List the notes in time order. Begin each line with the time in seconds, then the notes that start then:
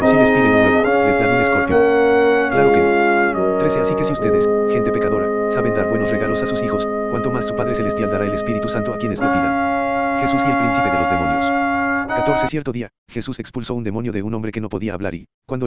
0.00 C4 D#4 G#4 D#5
0.84 C#4 F5
1.69 A#3 A#4 F#5
2.51 G#3 F4 F5
3.34 F#3 A#4 D#5
4.16 G#3 C4 G#4
9.17 C#4 F5
12.08 D#4 F#5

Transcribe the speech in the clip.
O si les piden un huevo, les dan un escorpión. Claro que no. 13. Así que si ustedes, gente pecadora, saben dar buenos regalos a sus hijos, cuanto más su Padre Celestial dará el Espíritu Santo a quienes lo pidan. Jesús y el príncipe de los demonios. 14. Cierto día, Jesús expulsó un demonio de un hombre que no podía hablar y, cuando